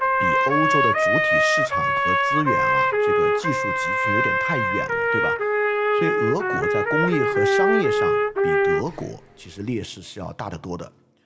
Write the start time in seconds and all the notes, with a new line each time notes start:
0.00 C5
0.49 C#5
0.94 D#5
1.70 C#5
2.45 C5
2.92 G#4
3.43 C5
4.88 A#4
5.39 G#4
6.39 F#4
6.61 G#4
6.85 A#4
7.11 G#4
7.34 G4
7.83 G#4
8.36 G4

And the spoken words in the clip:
比欧洲的主体市场和资源啊，这个技术集群有点太远了，对吧？所以俄国在工业和商业上比德国其实劣势是要大得多的。